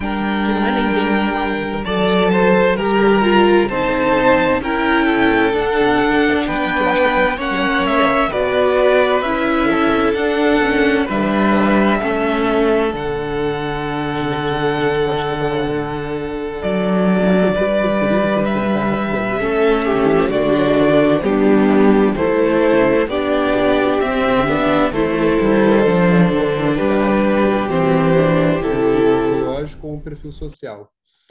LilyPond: <<
  \new Staff \with { instrumentName = "violin" } { \time 4/4 \tempo 4 = 65 g''2 a''4 ais''4 | a''4 g''4 fis''4 g''4 | fis''8 e''8 d''4 e''4 fis''4 | e''2 fis''2~ |
fis''2 d''2 | e''2 d''4 g'4 | c''4 d''4 e''4 c''4~ | c''4 b'4 c''4 a'4 | }
  \new Staff \with { instrumentName = "violin" } { \time 4/4 ais'2 d''8 c''8 ais'4 | c''4 ais'8 a'4. b'4 | cis''4 b'4. a'4. | b'4 a'2.~ |
a'2. b'4~ | b'4 a'8 g'8 fis'4 d'4 | a'4 g'2 a'4~ | a'4 g'2. | }
  \new Staff \with { instrumentName = "viola" } { \time 4/4 d'2 a'4 g'8 f'8 | dis'4 e'4 d'2 | cis'4 fis'4 e'4 d'8 cis'8 | d'4 cis'4 d'2~ |
d'1~ | d'4 cis'4 d'4 b4 | e'4 d'4 c'8 d'8 e'4 | d'2 c'8 d'8 e'4 | }
  \new Staff \with { instrumentName = "cello" } { \time 4/4 g2 fis4 g4 | c'4 cis'4 d'4 b4 | ais4 b4 cis'4 d'4 | g4 a4 d2~ |
d2 fis4 g4~ | g4 a4 d4 g4 | a4 b4 c'8 b8 a8 g8 | f8 d8 g4 e4 c4 | }
>>